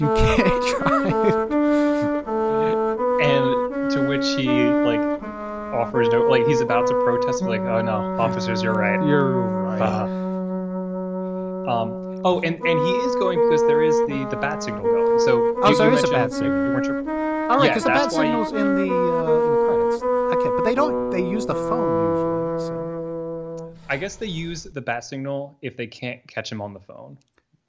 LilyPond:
\new Staff \with { instrumentName = "bassoon" } { \time 4/4 \tempo 4 = 81 a8 b8 cis'8 a8 d'4 a4 | b4 cis'4 d'4 gis4 | ais4 b4 fis2~ | fis1~ |
fis4 b4 ais4 gis4 | ais4 b4 cis'4 dis'4 | e'8 dis'8 cis'8 b8 ais4 b4 | b,4 e2. | }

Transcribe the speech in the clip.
You can't drive. and to which he like offers no like he's about to protest be like oh no officers you're right. You're right. Uh, um oh and and he is going because there is the the bat signal going. So oh you, so there is a bat signal you, you sure all right because yeah, the bat signal's he, in the uh in the credits. Okay but they don't they use the phone usually so. I guess they use the bat signal if they can't catch him on the phone